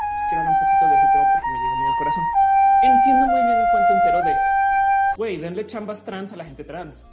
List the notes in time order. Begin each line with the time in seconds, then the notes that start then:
0.00 G#5
0.46 G5
1.41 A#5
2.34 G5
3.27 F5
4.21 G5